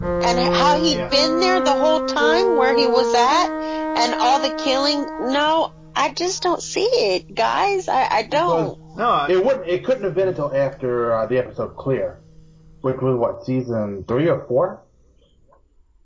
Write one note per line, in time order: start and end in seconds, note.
0.01 1.09 F3
1.09 2.18 C4
2.18 3.27 A#3
3.28 5.46 D#4
5.46 13.34 D#3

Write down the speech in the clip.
and how he'd Yeah. been there the whole time where he was at and all the killing. No, I just don't see it, guys. I, I don't. No, I- It wouldn't. it couldn't have been until after uh, the episode Clear, which was what season three or four.